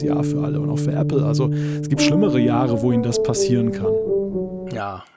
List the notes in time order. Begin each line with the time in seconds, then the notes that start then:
0.00 D3
1.95 D4
2.65 C#4
2.89 B3
3.11 A3
3.34 G3
3.81 A3
4.06 G3
4.32 F#3